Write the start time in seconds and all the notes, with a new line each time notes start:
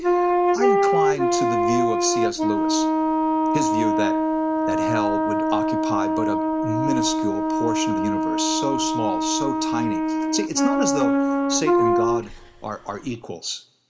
0.00 F4
0.57 G4
1.14 F4
2.33 D#4
10.51 C#4
11.63 F4